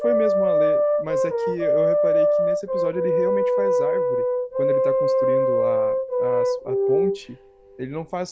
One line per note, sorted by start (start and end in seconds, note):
0.00 1.06 D5
1.07 1.30 C5
1.30 1.56 A#4
1.59 2.65 D5
2.67 2.92 C5
2.92 4.51 B4
4.51 6.08 C5
6.08 6.61 B4
6.66 7.19 G4